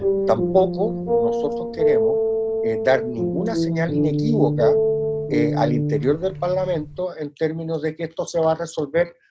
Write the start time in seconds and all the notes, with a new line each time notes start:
0.00 G3
0.36 F3
1.06 A#3
1.76 A3
3.17 F3
3.51 E3
3.88 D3
4.58 A3
5.28 D3